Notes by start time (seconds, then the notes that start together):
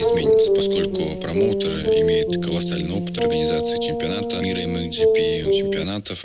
0.00 A#3
0.23 A3
0.45 G3
0.90 F#3
1.33 G3
1.84 A3
2.26 F3
3.17 A#3
4.97 A3
5.44 G3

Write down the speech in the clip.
изменится, поскольку промоутер имеет колоссальный опыт организации чемпионата мира MXGP, чемпионатов